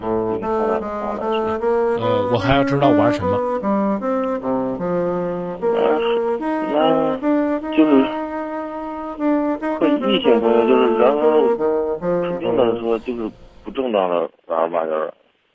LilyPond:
\new Staff \with { instrumentName = "bassoon" } { \time 4/4 \tempo 4 = 150 a,4 a4 gis4 a4 | ais4 b4 cis'4 d'4 | b4 g4 c'4 c4 | f2 ais2 |
dis'4 c'4 d'4 dis'4~ | dis'2. d'4 | dis'8 d'8 c'8 ais8 a2 | ais4 dis4 f4 ais,4 | }